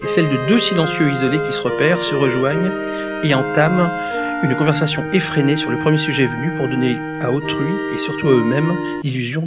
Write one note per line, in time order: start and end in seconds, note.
0.00 0.43 G#3
0.00 1.64 G#4
0.00 1.65 C5
0.00 0.81 D#5
0.43 0.82 G3
0.81 1.23 F3
0.81 1.63 F5
1.26 1.65 G#3
1.63 2.05 A#3
1.63 2.47 F4
1.63 3.29 A#4
1.63 2.45 D5
2.05 2.46 G#3
2.47 3.32 G3
2.47 4.11 D#4
2.47 3.28 D#5
3.28 4.10 G#3
3.28 4.10 C5
3.28 4.90 F5
4.10 4.92 A#3
4.10 4.92 D4
4.10 9.02 A#4
4.90 7.41 D#3
4.90 7.39 D#4
4.90 7.37 G5
7.39 8.21 D#4
7.39 8.22 G4
7.39 9.02 A#5
8.21 9.02 D4
8.21 9.02 F4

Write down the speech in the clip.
est celle de deux silencieux isolés qui se repèrent, se rejoignent et entament une conversation effrénée sur le premier sujet venu pour donner à autrui et surtout à eux-mêmes l'illusion